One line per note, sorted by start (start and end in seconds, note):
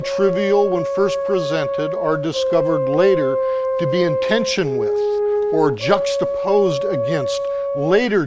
0.00 2.31 C#5
2.32 4.60 C5
4.60 5.76 G#4
5.79 8.08 C#5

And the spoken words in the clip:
trivial when first presented are discovered later to be in tension with or juxtaposed against later